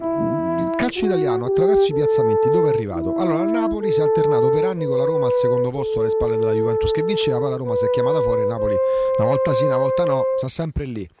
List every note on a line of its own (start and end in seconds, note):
0.00 0.93 E4
0.95 1.43 F#4
1.44 1.90 G4
1.90 2.85 A4
2.90 3.79 E4
3.79 4.74 A4
4.77 5.72 B4
5.74 7.63 A4
7.63 8.56 B4
8.56 10.45 C5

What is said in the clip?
Calcio italiano attraverso i piazzamenti dove è arrivato? Allora il Napoli si è alternato per anni con la Roma al secondo posto alle spalle della Juventus che vinceva, poi la Roma si è chiamata fuori, il Napoli una volta sì, una volta no, sta sempre lì.